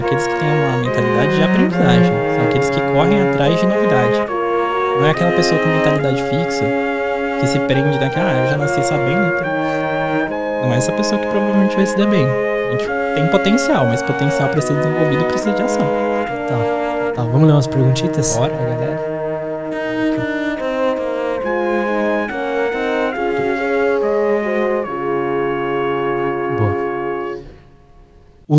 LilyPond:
<<
  \new Staff \with { instrumentName = "trumpet" } { \time 4/4 \tempo 4 = 70 cis''4 dis''4 f''2 | dis''4 cis''4 dis''4 f''4~ | f''4 g''4 f''4 g''4 | gis''2 dis''4 f''4 |
fis''4 dis''4 f''2 | g''1~ | g''4 gis''4 fis''4 f''4 | dis''4 cis''2. | }
  \new Staff \with { instrumentName = "horn" } { \time 4/4 ais'4 c''4 cis''2 | c''4 ais'4 gis'2~ | gis'4 ais'8 c''8 cis''2 | c''2. cis''4~ |
cis''4 fis'4 b'4 ais'4~ | ais'1 | c''2 ais'4 gis'8 cis''8~ | cis''8 c''8 gis'2. | }
  \new Staff \with { instrumentName = "horn" } { \time 4/4 f'4 fis'4 gis'2~ | gis'4 f'8 fis'8 f'8 dis'8 cis'4~ | cis'4. dis'8 f'4 dis'4~ | dis'2 gis'2 |
cis'4 dis'2 d'4 | dis'1~ | dis'4 f'8 dis'8 cis'8 dis'8 f'16 fis'16 gis'8~ | gis'8 fis'8 f'2. | }
  \new Staff \with { instrumentName = "cello" } { \time 4/4 ais4 gis8 fis8 f8 dis8 cis4 | gis4 ais4 c'4 cis'4~ | cis'4 ais2 dis4 | gis2. cis'4 |
ais4 b4 gis4 ais4 | dis2. dis'8 d'8 | c'8 ais8 gis4 ais8 c'8 cis'4 | gis4 cis2. | }
>>